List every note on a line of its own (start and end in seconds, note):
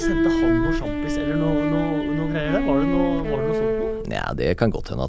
0.00 0.81 E4
0.83 2.44 D4
2.44 3.23 C#4
3.23 4.04 A3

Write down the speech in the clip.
sendte han noe sjampis eller noe, noe, noe greier der? Var det noe, var det noe sånt noe? Ja, det kan godt hende